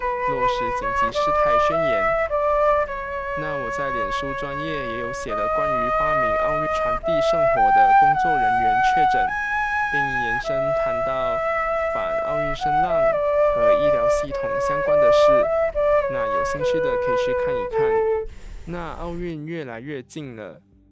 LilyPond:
\new Staff \with { instrumentName = "flute" } { \time 4/4 \tempo 4 = 105 b'4. cis''8 d''4 e''4 | d''4 cis''2.~ | cis''4~ cis''16 dis''2~ dis''8.~ | dis''16 e''4 g''4 fis''4.~ fis''16~ |
fis''16 gis''2 e''4.~ e''16~ | e''2 fis''8 e''8 d''4~ | d''4 cis''4 d''4 e''8 d''8 | cis''4 b'2 a'4 | }